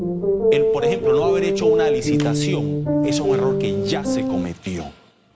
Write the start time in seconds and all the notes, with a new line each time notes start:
0.00 F3
0.21 G3
0.39 A3
0.79 A#3
1.01 A3
1.22 G3
1.61 A3
2.03 D3
2.85 D4
3.22 G3
4.04 C4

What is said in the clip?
el, por ejemplo, no haber hecho una licitación, es un error que ya se cometió.